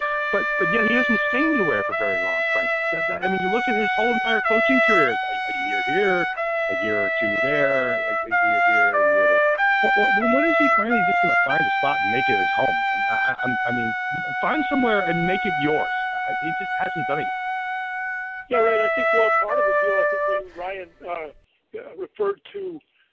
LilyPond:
\new Staff \with { instrumentName = "trumpet" } { \time 4/4 \tempo 4 = 94 d''2. e''4~ | e''4 fis''2 e''4 | fis''2 e''2~ | e''4 f''4 d''4 g''4 |
e''4 f''4 g''2~ | g''4 fis''2.~ | fis''1~ | fis''4 e''4. d''4. | }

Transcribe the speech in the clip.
but but yet he doesn't stay anywhere for very long, Frank. That, that, I mean, you look at his whole entire coaching career: a, a year here, a year or two there, a, a year here, a year there. Well, well, when is he finally just going to find a spot and make it his home? And I, I, I mean, find somewhere and make it yours. I, he just hasn't done it. Yeah, right. I think well, part of the deal, I think maybe Ryan uh, referred to